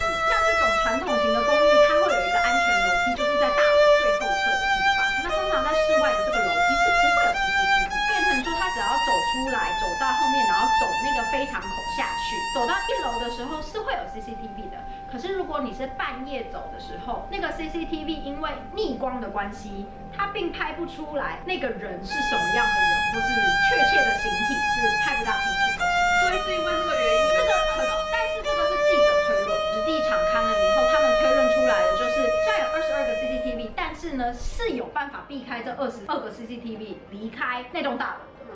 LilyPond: \new Staff \with { instrumentName = "violin" } { \time 4/4 \tempo 4 = 57 e''4 d''4 f''4 d''4 | g''4 dis''4 f''4 g''8 gis''8 | ais''4 a''2 ais''4~ | ais''4 g''2.~ |
g''1~ | g''4 gis''4 g''4 gis''4 | g''8 f''8 dis''2 d''4 | dis''1 | }